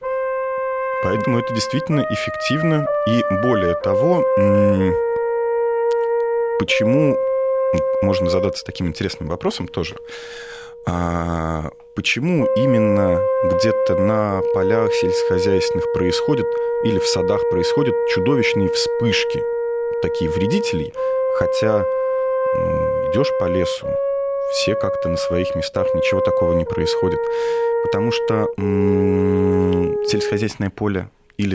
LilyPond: \new Staff \with { instrumentName = "horn" } { \time 4/4 \tempo 4 = 63 c''2 dis''4 d''4 | c''4 ais'2 c''4~ | c''4 ais'2.~ | ais'4 c''2 ais'4~ |
ais'1~ | ais'2 c''2~ | c''4 cis''2 c''4 | ais'2 gis'2 | }